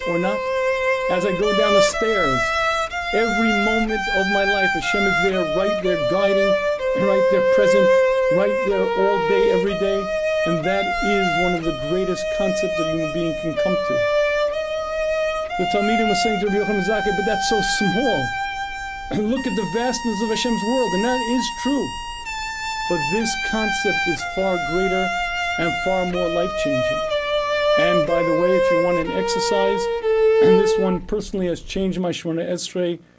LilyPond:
\new Staff \with { instrumentName = "violin" } { \time 4/4 \tempo 4 = 62 c''4. d''8 e''4 f''4 | g''4 f''8 dis''8 d''4 c''4~ | c''4 ais'4 dis''4 f''4 | dis''2 d''4 dis''4 |
f''4 g''2. | ais''2. a''4 | g''4 f''2 dis''4 | d''4 c''4 ais'4 a'4 | }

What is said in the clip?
or not? As I go down the stairs, every moment of my life, Hashem is there, right there, guiding, right there, present, right there, all day, every day. And that is one of the greatest concepts that a human being can come to. The Talmidim was saying to Rabbi Yochanan Zakkai, but that's so small. Look at the vastness of Hashem's world, and that is true. But this concept is far greater and far more life changing. And by the way, if you want an exercise, and this one personally has changed my Shemona Esrei